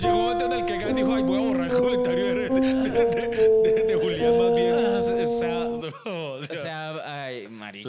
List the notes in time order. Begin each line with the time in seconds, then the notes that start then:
0.02 F4
0.87 C4
1.68 B3
2.48 C4
2.93 A#3
3.35 A3
4.19 A#3